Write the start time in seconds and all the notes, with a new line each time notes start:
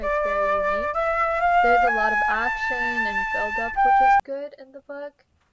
0.01 D5
0.94 E5
1.40 F5
1.87 G#5
2.33 A5
3.75 G5